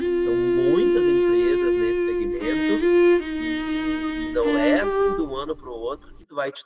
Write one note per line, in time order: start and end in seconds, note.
0.00 2.40 F4
2.41 2.81 D#4
2.81 3.20 F4
3.20 4.40 D#4
4.44 4.82 D4
4.82 5.22 G4